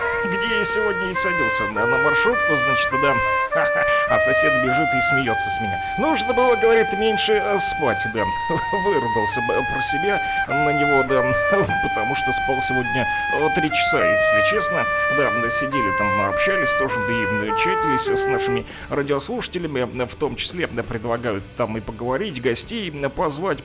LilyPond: \new Staff \with { instrumentName = "trumpet" } { \time 4/4 \tempo 4 = 103 ais'2 c''4 ais'4 | d''4 c''4 d''4 dis''4 | f''4 g''2.~ | g''2 ais''2 |
gis''4 g''4 f''4 d''4 | g''2 gis''4 g''8 f''8 | dis''4 d''2 c''4 | d''4 b'4 a'4 g'4 | }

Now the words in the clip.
где я сегодня и садился на, на маршрутку, значит, да, а сосед бежит и смеется с меня. Нужно было, говорит, меньше э, спать, да, выругался про себя на него, да, потому что спал сегодня э, три часа, если честно, да, сидели там, общались тоже, да и чатились с нашими радиослушателями, в том числе, да, предлагают там и поговорить, гостей позвать,